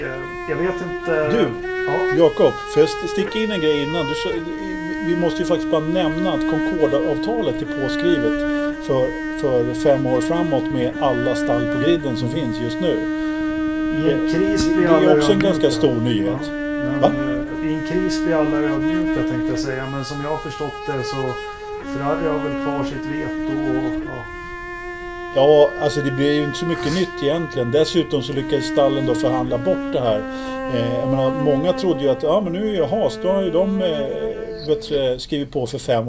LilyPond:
\new Staff \with { instrumentName = "cello" } { \time 4/4 \tempo 4 = 55 f'4. fis'8 gis'4 ais'4 | dis'2. d'4 | dis'2 d'4 dis'4~ | dis'2. d'4 |
dis'2 gis'2 | cis'4 dis'4 f'2~ | f'2 dis'4 cis'8 c'8~ | c'2 a2 | }